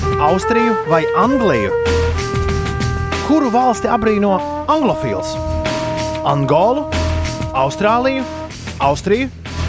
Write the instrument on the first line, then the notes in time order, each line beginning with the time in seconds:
trombone
0.02 G4
0.41 A4
0.84 A#4
1.28 C5
1.69 A#4
2.14 G4
4.26 D4
4.68 D#4